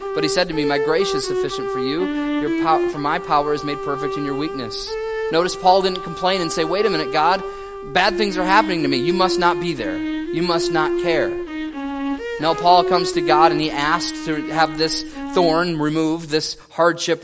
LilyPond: \new Staff \with { instrumentName = "viola" } { \time 4/4 \tempo 4 = 123 g'4 a'4 g'8 fis'8 g'4 | d'4 e'8 f'8 g'2~ | g'2 a'4 g'4~ | g'1~ |
g'8 f'8 dis'4 f'2 | dis'4 f'2~ f'8 dis'8 | cis'4 ais'8 gis'8 fis'4 f'4 | dis'2. cis'4 | }